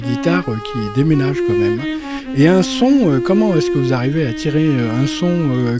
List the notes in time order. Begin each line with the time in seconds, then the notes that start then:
0.01 C#4
0.43 G#4
1.12 F#4
1.33 F4
1.77 D#4
2.00 C#4
2.24 C4
3.08 F4
3.97 D#4